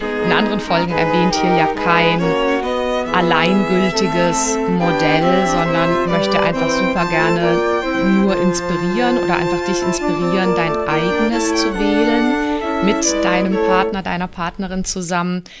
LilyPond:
<<
  \new Staff \with { instrumentName = "violin" } { \time 4/4 \tempo 4 = 138 gis'4. ais'8 b'4 ais'4 | b'4 cis''4 dis''4 e''4~ | e''2. g''4 | e''2 d''4 g''4 |
a''4 g''2 a''4~ | a''1~ | a''4 g''4 a''8 g''8 fis''4~ | fis''4 e''4 d''4 cis''4 | }
  \new Staff \with { instrumentName = "flute" } { \time 4/4 dis'2 gis'4 g'4 | gis'4 fis'2 gis'4~ | gis'4 a'2 g'4~ | g'4 c''4 b'4 c''4~ |
c''4 d''4 c''2~ | c''2. d''4~ | d''2 cis''4 a'4~ | a'2 b'4 a'4 | }
  \new Staff \with { instrumentName = "viola" } { \time 4/4 b4. cis'8 dis'2~ | dis'4 cis'4 b2~ | b4 c'2 d'4 | c'8 d'8 e'8 f'8 g'4 c'4 |
f'2 e'4 f'4~ | f'1~ | f'4 e'8 d'8 e'4 d'4~ | d'4 e'2. | }
  \new Staff \with { instrumentName = "bassoon" } { \time 4/4 gis2 gis,4 dis4 | gis4 ais4 b4 e4~ | e4 a2 b4 | c'4 c4 g4 e4 |
f8 a8 ais4 c'4 f4~ | f2 f'8 e'8 d'8 c'8 | ais8 a8 ais4 a4 d'4~ | d'4 cis'4 gis4 a4 | }
>>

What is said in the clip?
in anderen Folgen erwähnt, hier ja kein alleingültiges Modell, sondern möchte einfach super gerne nur inspirieren oder einfach dich inspirieren, dein eigenes zu wählen mit deinem Partner, deiner Partnerin zusammen,